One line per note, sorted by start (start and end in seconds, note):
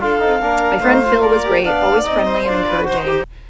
0.00 0.22 D4
0.00 0.19 F4
0.00 0.41 A4
0.00 1.20 F5
0.19 0.42 C4
0.19 0.39 D#4
0.41 0.80 A#3
0.41 0.82 D4
0.41 0.80 A#4
0.80 1.21 A3
0.80 1.03 D#4
0.80 1.20 C5
1.03 1.44 F4
1.20 1.63 A#3
1.20 1.61 A#4
1.20 1.61 D5
1.44 1.63 G4
1.63 2.05 B3
1.63 2.02 D4
1.63 2.24 D5
1.63 2.02 F5
2.02 2.47 C4
2.02 2.43 D#4
2.02 2.43 D#5
2.24 2.65 C5
2.45 2.88 D4
2.45 2.83 F4
2.45 2.84 D5
2.66 2.87 B4
2.83 3.24 D#4
2.83 3.03 F#4
2.83 3.24 C5
2.83 3.04 C5
3.04 3.24 G4